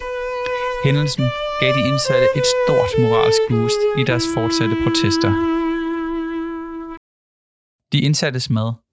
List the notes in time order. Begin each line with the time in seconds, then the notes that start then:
0.00 B4
1.18 D5
2.04 C5
2.33 B4
2.91 A4
3.50 G#4
4.08 E4